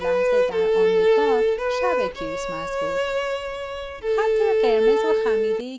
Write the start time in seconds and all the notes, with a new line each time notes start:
0.00 B4
0.51 A4
1.57 B4
2.15 C#5
4.01 A4